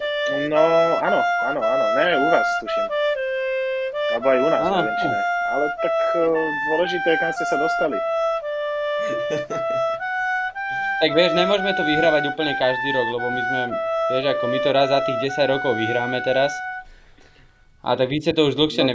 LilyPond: \new Staff \with { instrumentName = "clarinet" } { \time 4/4 \tempo 4 = 114 d''4 e''4 f''4 e''4 | f''4 e''8 d''8 c''4. d''8 | e''4 f''2 e''4 | a''4 g''4 f''4 e''4 |
d''2 e''4 fis''4 | g''4 e''4 fis''4. g''8 | a''4 fis''4 e''4 d''4 | e''4 fis''2. | }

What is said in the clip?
No, áno, áno, áno. Ne, u vás, tuším. Alebo aj u nás, áno, neviem, či ne. Ale tak uh, dôležité je, kam ste sa dostali. tak vieš, nemôžeme to vyhrávať úplne každý rok, lebo my sme, vieš, ako my to raz za tých 10 rokov vyhráme teraz. A tak vy ste to už dlhšie no.